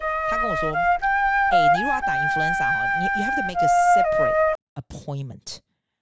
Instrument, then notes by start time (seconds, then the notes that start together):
flute
0.00 D#5
0.72 F5
1.01 G5
1.51 F5
1.74 G#5
2.01 G5
3.53 F5
4.03 D#5